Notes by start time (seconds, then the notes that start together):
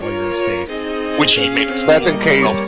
0.00 A#3 F4 A#4 C#5
0.66 C4 D#4 G#4 D#5
1.33 C#4 F5
1.66 C4
1.97 G3 A#3 A#4 D#5
2.33 D#4 C#5
2.53 A#3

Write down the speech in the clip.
while you're in space. Which he made a That's in case